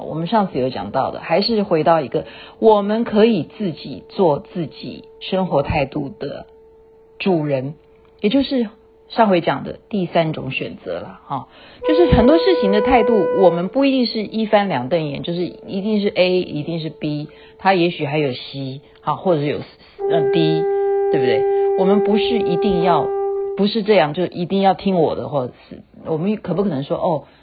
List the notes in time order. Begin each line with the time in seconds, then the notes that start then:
0.00 A4
11.81 B4
13.62 A4
19.98 G4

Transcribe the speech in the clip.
我们上次有讲到的，还是回到一个，我们可以自己做自己生活态度的主人，也就是。上回讲的第三种选择了哈，就是很多事情的态度，我们不一定是一翻两瞪眼，就是一定是 A，一定是 B，它也许还有 C，好，或者有 呃 D，对不对？我们不是一定要不是这样，就一定要听我的，或是我们可不可能说哦，